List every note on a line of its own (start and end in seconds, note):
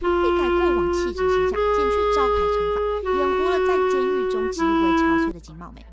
0.01 1.15 F4
1.15 1.52 F#4
1.52 3.02 G#4
3.02 4.54 F#4
4.56 5.31 E4